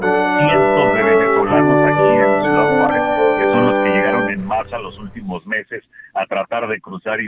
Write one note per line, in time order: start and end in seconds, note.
0.00 0.48 F#3
0.00 0.98 D4
0.00 0.24 A4
0.00 0.48 F#5
0.24 0.48 D5
0.48 0.98 G3
0.48 0.97 B4
0.48 1.45 E5
0.98 1.47 A3
0.98 1.45 C#4
0.98 1.23 A4
1.24 1.47 G4
1.45 1.97 D3
1.45 4.36 D4
1.45 1.95 F#4
1.45 2.18 D5
1.95 2.42 G3
1.95 2.41 B4
2.20 2.43 E5
2.41 2.66 D4
2.41 2.89 A4
2.41 2.89 F#5
2.68 2.93 C4
2.89 3.16 B3
2.89 3.17 D5
2.89 4.35 G5
3.16 3.37 A3
3.16 3.37 C5
3.37 4.33 G3
3.37 4.34 B4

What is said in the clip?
cientos de venezolanos aquí en Ciudad Juárez, que son los que llegaron en marcha los últimos meses a tratar de cruzar y